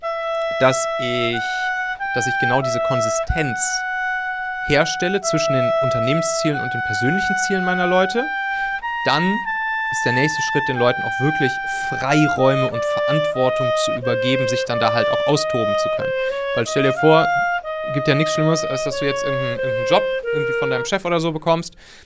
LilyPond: \new Staff \with { instrumentName = "clarinet" } { \time 4/4 \tempo 4 = 92 e''2 fis''4 g''4 | e''4 fis''2. | e''2 fis''2~ | fis''8 g''4 ais''4 a''4.~ |
a''8 g''2 f''8 dis''8 d''8~ | d''8 dis''4 c''4 d''4 dis''8~ | dis''8 c''8 cis''8 dis''8 f''4 dis''4~ | dis''4 cis''4 c''4 ais'4 | }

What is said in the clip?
dass ich, dass ich genau diese Konsistenz herstelle zwischen den Unternehmenszielen und den persönlichen Zielen meiner Leute, dann ist der nächste Schritt, den Leuten auch wirklich Freiräume und Verantwortung zu übergeben, sich dann da halt auch austoben zu können. Weil stell dir vor, gibt ja nichts Schlimmeres, als dass du jetzt irgendeinen, irgendeinen Job irgendwie von deinem Chef oder so bekommst